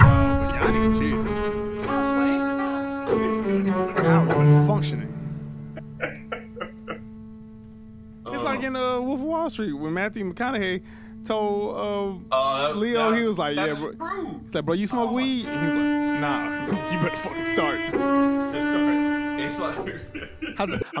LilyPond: \new Staff \with { instrumentName = "double bass" } { \time 4/4 \tempo 4 = 97 cis'4 a4 gis4 cis'4~ | cis'4 a8 g8 fis8 e8 d4 | a1~ | a1~ |
a1~ | a1~ | a4 d'2 dis'4 | e'4 cis'4 d'2 | }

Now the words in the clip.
y'all, but y'all need to chill. How sway? How? Like, how are you functioning? It's like in uh, Wolf of Wall Street when Matthew McConaughey told uh, uh, that- Leo, he was like, yeah, bro. true. he's like, bro, you smoke Oh weed? And he's like, nah, you better fucking start. Start, it's like How, how